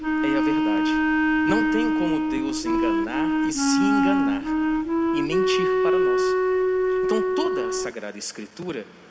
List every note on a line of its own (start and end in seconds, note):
0.00 2.62 D#4
2.62 3.06 E4
3.08 3.52 D#4
3.53 4.40 C#4
4.40 4.84 D#4
4.84 5.28 E4
5.28 7.91 F#4